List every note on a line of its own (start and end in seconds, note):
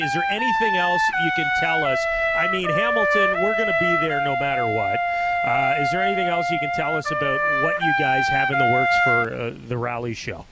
0.00 0.37 G5
0.38 1.12 A5
1.12 1.84 F#5
1.84 2.58 E5
2.63 3.34 D5
3.34 4.08 E5
4.09 7.04 F5
7.04 7.78 D5
7.80 8.52 G5
8.52 9.25 F5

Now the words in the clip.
Is there anything else you can tell us? I mean, Hamilton, we're going to be there no matter what. Uh, is there anything else you can tell us about what you guys have in the works for uh, the rally show?